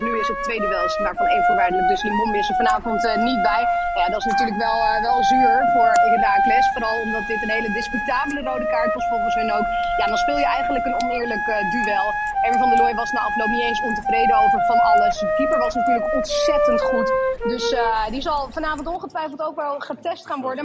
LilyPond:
\new Staff \with { instrumentName = "flute" } { \time 4/4 \tempo 4 = 107 cis''4 dis''4 f''4 fis''8 gis''16 ais''16 | gis''8 fis''8 f''2~ f''8 g''8 | gis''4 g''4 f''4 g''4 | gis''2. dis''4 |
f''1 | gis''2 g''4 gis''4~ | gis''4 g''4 f''4 dis''4 | f''8 dis''8 d''4 c''4 ais'4 | }